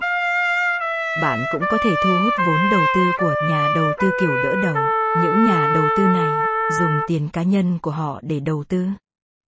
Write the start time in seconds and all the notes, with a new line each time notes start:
0.00 F5
0.80 E5
1.60 D5
2.38 C5
3.18 D5
3.98 B4
4.74 A4